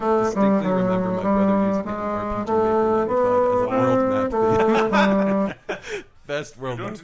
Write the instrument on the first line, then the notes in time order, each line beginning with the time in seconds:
bassoon
0.00 A3
0.35 G3
0.62 F#3
1.22 G3
1.84 G#3
2.45 A3
3.07 B3
3.69 C4
4.31 A3
4.90 G3